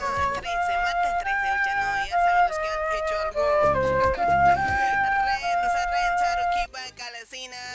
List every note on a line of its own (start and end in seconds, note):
0.00 0.41 C#5
0.44 1.23 F5
1.23 2.06 G5
2.10 2.48 F5
2.48 3.31 D#5
3.34 3.73 D5
3.73 4.15 C5
4.16 4.55 F5
4.55 5.38 G5
5.41 6.66 F5